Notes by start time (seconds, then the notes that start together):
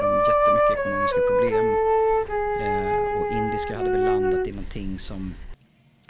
0.00 D5
0.76 C#5
1.11 B4
1.50 A4
2.28 G#4
3.74 F#4